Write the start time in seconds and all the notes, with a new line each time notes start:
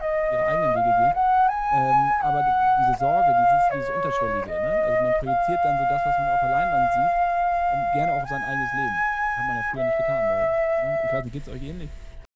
0.00 D#5
0.75 F5
1.14 F#5
1.48 G#5
2.21 F#5
2.99 F5
3.70 C#5
4.47 D#5
5.25 F5
8.24 G#5
9.75 E5